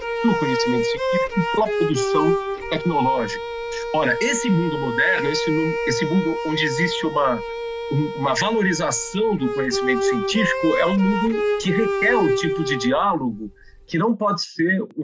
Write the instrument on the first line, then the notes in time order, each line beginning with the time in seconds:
violin
0.00 A#4
0.96 C5
1.29 A#4
1.65 G#4
1.94 G4
2.60 A#4
9.38 G#4
9.70 G4
10.34 C5
10.97 A#4
11.31 G#4
11.65 G4